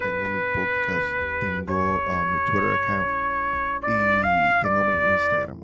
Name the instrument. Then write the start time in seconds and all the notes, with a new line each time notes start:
trumpet
0.00 B4
1.68 C#5
3.82 D5
4.23 F5
4.64 D5